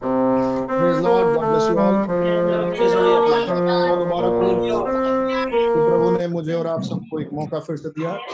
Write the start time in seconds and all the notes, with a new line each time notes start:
0.01 C3
0.67 C4
1.04 A#3
1.40 A3
1.75 G3
2.07 F3
2.76 A#3
3.45 F3
4.16 A#2
4.84 C4
5.50 A#3